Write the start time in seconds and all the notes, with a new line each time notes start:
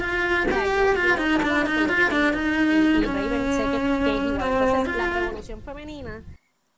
0.00 F4
0.51 G4
0.95 F4
1.17 D#4
1.42 D4
1.65 D#4
1.88 F4
2.10 D4
2.33 D#4
3.04 C#4
4.40 C4
4.85 F4